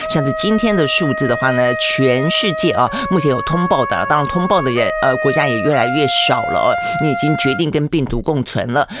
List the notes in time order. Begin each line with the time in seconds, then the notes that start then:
0.00 D#5
2.86 C#5
4.75 D#5
5.71 F5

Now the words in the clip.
像是今天的数字的话呢，全世界啊目前有通报的，当然通报的人呃国家也越来越少了哦，你已经决定跟病毒共存了。